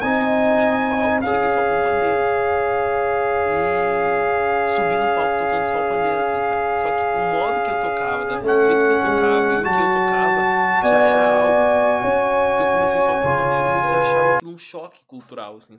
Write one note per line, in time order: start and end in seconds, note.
0.00 1.22 C4
0.00 1.23 D#4
0.00 1.21 D#5
0.00 1.20 G#5
1.21 8.41 C#4
1.21 8.44 G#4
1.21 10.81 C#5
1.21 8.41 F5
8.41 9.01 A3
8.41 9.63 C#4
8.41 9.64 F#5
9.05 9.65 G#3
9.63 10.82 F#3
9.63 13.23 F#4
9.63 10.82 A5
10.82 12.02 B3
10.82 12.02 D5
10.82 14.40 G#5
12.02 13.23 C#4
12.02 13.81 C#5
13.23 14.40 C#3
13.23 14.40 F4
13.83 14.40 B4